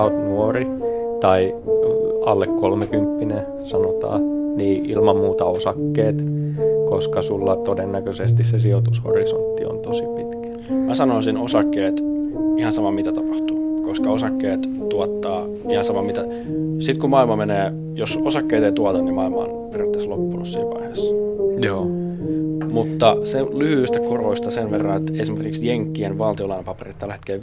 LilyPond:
\new Staff \with { instrumentName = "tuba" } { \time 4/4 \tempo 4 = 73 d'8 c'8 ais4 a4 e'8 d'8 | cis'8 a8 d'4 a4 d4 | a4 ais4 ais,4 a4 | ais4 c'4 d'4 dis'4~ |
dis'4 c'4 gis4 ais4 | dis2 dis'8 d'8 c'8 ais8 | gis8 f8 ais8 gis8 g8 f8 dis4 | gis4 ais4 dis2 | }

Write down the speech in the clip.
oot nuori tai alle 30 sanotaan, niin ilman muuta osakkeet, koska sulla todennäköisesti se sijoitushorisontti on tosi pitkä. Mä sanoisin osakkeet ihan sama mitä tapahtuu, koska osakkeet tuottaa ihan sama mitä. Sitten kun maailma menee, jos osakkeet ei tuota, niin maailma on periaatteessa loppunut siinä vaiheessa. Joo. Mutta se lyhyistä koroista sen verran, että esimerkiksi Jenkkien valtiolainapaperit tällä hetkellä